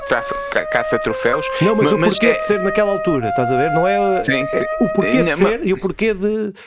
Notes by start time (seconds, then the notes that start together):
0.00 C#5
0.54 D#5
1.07 C5
2.13 D#5
3.19 F5
4.26 D#5